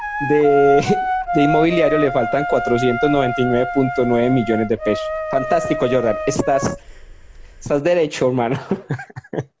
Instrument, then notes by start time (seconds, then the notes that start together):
flute
0.00 G#5
0.41 F5
0.83 F#5
1.25 F5
1.68 D#5
2.05 F5
4.77 D#5
6.38 C#5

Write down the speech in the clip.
de, inmobiliario le faltan 499.9 millones de pesos. Fantástico, Jordan. Estás, estás derecho, hermano.